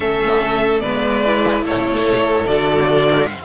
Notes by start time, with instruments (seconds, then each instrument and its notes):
0.00 cello A3, viola C#4, violin A4 E5
0.80 cello G#3, viola B3, violin B4 D5
1.25 viola E4
1.61 cello A3, violin A4 C#5
2.46 cello D3, viola F#4, violin D5